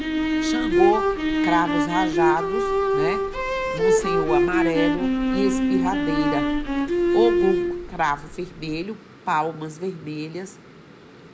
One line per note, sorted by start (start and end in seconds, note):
0.00 0.71 D#4
0.71 0.92 F4
0.92 1.16 G4
1.16 1.64 D#4
1.66 1.89 D4
1.89 2.12 D#4
2.13 2.37 F4
2.37 3.32 G4
3.33 3.78 C5
3.78 4.02 A4
4.03 4.26 G4
4.27 4.51 F4
4.52 4.74 E4
4.74 4.97 D4
4.97 5.92 C4
5.92 6.63 D4
6.65 6.88 C#4
6.88 7.83 F4